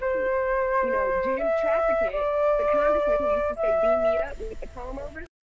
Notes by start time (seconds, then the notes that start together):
0.00 C5
1.38 E5
2.12 D5
3.55 E5